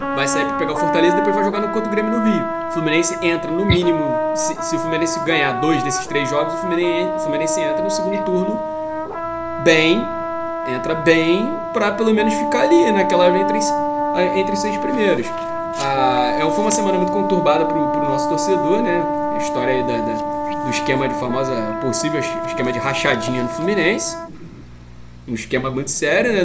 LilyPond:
\new Staff \with { instrumentName = "trombone" } { \time 4/4 \tempo 4 = 79 cis'4 d'4 e'2~ | e'4 dis'4 e'4 fis'4 | e'4 dis'2. | e'1 |
d'1 | e'4 d'2.~ | d'1 | e'1 | }